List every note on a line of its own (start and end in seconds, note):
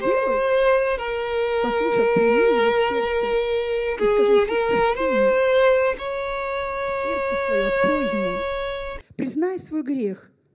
0.00 0.98 C5
0.98 3.98 A#4
3.99 4.48 G#4
4.48 4.95 A#4
4.95 5.95 C5
5.98 8.98 C#5